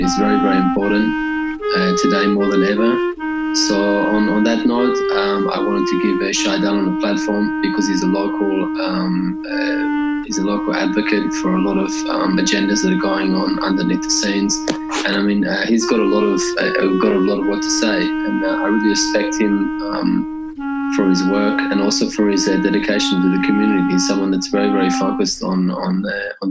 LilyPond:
\new Staff \with { instrumentName = "clarinet" } { \time 4/4 \tempo 4 = 76 c'4 dis'4 gis'4 g'8 f'8 | dis'2 g'4 f'4 | dis'1 | d'4 dis'2.~ |
dis'1 | f'4 fis'4 dis'2~ | dis'2 cis'2 | dis'4 cis'2 c'4 | }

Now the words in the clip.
is very very important. uh, today more than ever. So on, on that note, um, I wanted to give a shout out on the platform because he's a local um, uh, he's a local advocate for a lot of um, agendas that are going on underneath the scenes, and I mean uh, he's got a lot of uh, got a lot of what to say, and uh, I really respect him um, for his work and also for his uh, dedication to the community. He's someone that's very very focused on on on